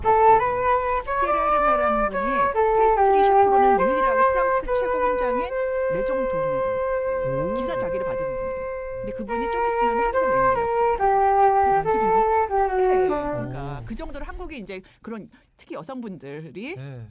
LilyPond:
\new Staff \with { instrumentName = "flute" } { \time 4/4 \tempo 4 = 142 a'4 b'4. cis''8 d''4~ | d''4 cis''4 a'4 g'4~ | g'4 c''2 b'4~ | b'4 c''2.~ |
c''1~ | c''2 ais'2 | c''4 ais'4 g'2 | a'4. g'8 fis'4 d'4 | }